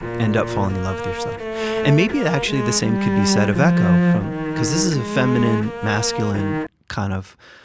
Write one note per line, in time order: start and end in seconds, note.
0.01 0.70 A#2
0.70 1.39 A#3
1.39 2.09 A3
2.11 2.46 A#3
2.46 2.81 G#3
2.81 3.52 G3
3.54 4.21 F3
4.21 4.91 D#3
4.93 5.63 G#3
5.63 6.34 A#3
6.37 6.67 D#3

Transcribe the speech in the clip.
end up falling in love with yourself. And maybe actually the same could be said of Echo from because this is a feminine, masculine kind of